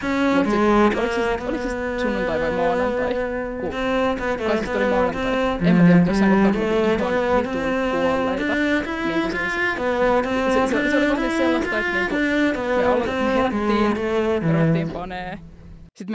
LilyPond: \new Staff \with { instrumentName = "cello" } { \time 4/4 \tempo 4 = 129 cis'4 gis4 ais4 b4~ | b1 | c'4 b8 a8 b4 c'4 | f4 g4 a4 b4 |
c'2 d'4 e'4 | f'4 b4 c'4 d'4 | e'4 f'4 d'4 b4 | c'4 gis4 a4 e4 | }